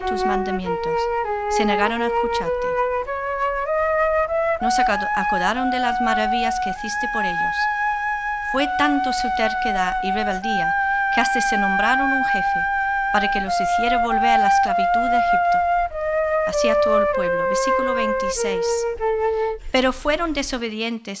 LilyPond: \new Staff \with { instrumentName = "flute" } { \time 4/4 \tempo 4 = 98 fis'4 ais'4 gis'4 ais'4 | b'4 cis''4 dis''4 e''8 fis''8 | gis''4 fis''2 gis''4~ | gis''2 fis''2~ |
fis''4 g''2.~ | g''2 f''4 g''4 | f''2 dis''4 d''4 | c''2 ais'4 a'4 | }